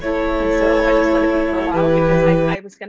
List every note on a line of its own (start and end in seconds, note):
0.00 1.72 A3
0.00 2.55 E4
0.00 1.73 A4
0.00 1.71 C#5
1.72 2.55 E3
1.72 2.55 G4
1.72 2.55 B4